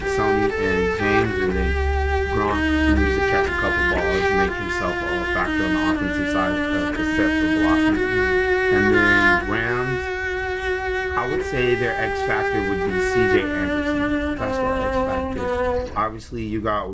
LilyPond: \new Staff \with { instrumentName = "cello" } { \time 4/4 \tempo 4 = 121 g'4 a'4 g'8 fis'8 g'4~ | g'4 dis'4 g'4 f'4 | g'4 f'2 dis'4 | d'2 dis'2 |
fis'2 f'4 fis'4~ | fis'2. g'4~ | g'2 fis'4 d'4~ | d'4 c'2 b4 | }